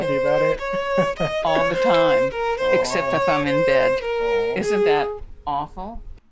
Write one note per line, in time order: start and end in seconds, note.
0.00 0.57 C5
0.59 1.16 C#5
1.17 1.45 D#5
1.46 1.73 C#5
1.73 2.30 C5
2.31 2.57 A#4
2.57 2.86 C5
2.89 3.45 C#5
3.45 4.01 C5
4.01 4.58 A#4
4.62 5.19 G#4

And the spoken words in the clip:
happy about it. All the time, except if I'm in bed. Aw. Isn't that awful?